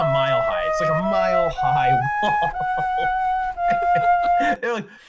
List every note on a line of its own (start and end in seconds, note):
0.00 0.50 E5
0.51 1.01 D#5
1.02 1.52 E5
1.55 2.01 F#5
2.01 2.51 G#5
2.53 3.54 F#5
3.55 4.56 F5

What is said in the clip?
a mile high. It's like a mile high wall." they're like,